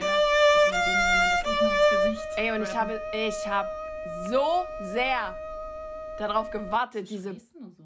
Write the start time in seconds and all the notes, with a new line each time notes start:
0.01 D5
0.72 F5
1.44 D5
2.14 D#5